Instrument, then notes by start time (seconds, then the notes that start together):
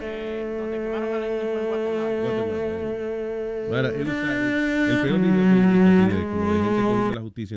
cello
0.00 A3
4.05 D4
5.08 F#3
6.11 G#3